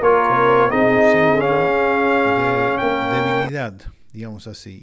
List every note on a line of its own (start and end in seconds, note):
0.00 0.71 A#3
0.00 0.70 F4
0.00 0.70 A#4
0.00 0.70 C#5
0.70 1.39 C4
0.70 1.38 D#4
0.70 2.79 G#4
0.70 1.40 D#5
1.38 3.47 C#4
1.38 2.78 C#4
1.38 2.77 F5
2.77 3.49 A#3
2.77 3.49 A#4
2.77 3.47 G5